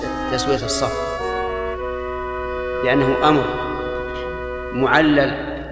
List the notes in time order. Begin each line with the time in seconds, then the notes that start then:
0.00 C4 D#4 D#5 G#5
0.29 F#5
0.60 C#4 G#4 C#5 E5
0.88 B3
1.17 A#3 F#4 F#5
1.47 E5
1.76 B3 B4 D#5